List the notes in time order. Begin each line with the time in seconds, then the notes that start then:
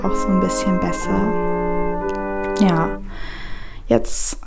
0.00 G#3 C4 D#4 C5
1.02 F3 D4 G#4
1.99 G3 G4 B4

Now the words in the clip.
auch so ein bisschen besser. Ja, jetzt